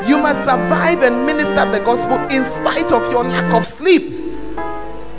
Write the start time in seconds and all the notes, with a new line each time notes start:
0.00 A3 C4 C5 F5
0.23 G3 A#4 D#5
0.46 F3 F4 A4 D5
0.72 D#5
0.93 A#3 A#4 D5
1.37 G3 G4
1.84 D3 F4 F5
2.07 A4
2.27 D#3 D#4 G4 A#4
2.51 A4 C5
2.73 A#2 F4 A#4 D5
3.19 F3 A4 C5
3.43 D#4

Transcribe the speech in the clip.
you must survive and minister the gospel in spite of your lack of sleep.